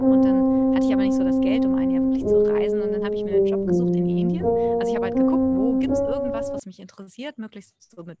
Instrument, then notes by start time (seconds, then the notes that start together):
tuba
0.00 C4
2.24 G#3
3.30 G3
3.66 F3
4.42 A#3
5.14 C4
5.88 C#4